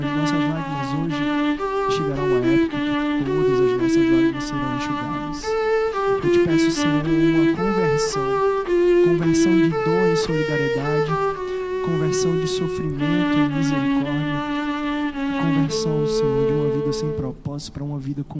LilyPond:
\new Staff \with { instrumentName = "viola" } { \time 4/4 \tempo 4 = 111 d'4 cis'4 d'4 g'4 | fis'8 e'8 d'4 fis'4 e'4 | d'2 a'4 g'8 f'8 | e'8 d'8 e'4 a'4 g'4 |
f'4 e'4 a'4 ais'4 | a'8 g'8 fis'2. | d'4 cis'4 d'2 | cis'4 a2. | }